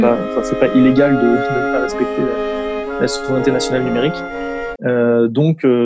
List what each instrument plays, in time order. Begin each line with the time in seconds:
0.00 bassoon C4, viola D#4 G#4, clarinet D#5
0.94 viola C#4, bassoon C#4, clarinet F5
1.87 bassoon G#3, viola C4, clarinet D#5
2.84 bassoon C#3, viola C#4, clarinet F5
3.34 bassoon D#3
3.81 bassoon F3
4.30 bassoon C#3, viola A#4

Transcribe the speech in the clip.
pas, enfin, c'est pas illégal de, de, ne pas respecter la, la souveraineté nationale numérique. Donc